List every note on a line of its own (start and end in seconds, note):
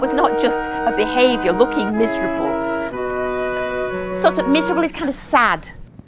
0.00 0.99 D#3
0.00 1.93 D#4
0.00 0.97 A#4
0.00 1.94 F#5
0.97 1.94 G#3
0.97 1.45 B4
1.49 1.91 A#4
1.91 2.88 C#3
1.91 2.89 E4
1.91 2.40 G#4
1.91 2.92 E5
2.44 2.91 A#4
2.88 3.85 B2
2.88 4.60 F#4
2.88 4.36 B4
2.88 3.89 D#5
3.89 4.88 F#3
3.89 4.86 C#5
4.36 4.85 A#4
4.60 4.84 E4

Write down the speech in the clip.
was not just a behaviour, looking miserable. Sort of miserable is kind of sad.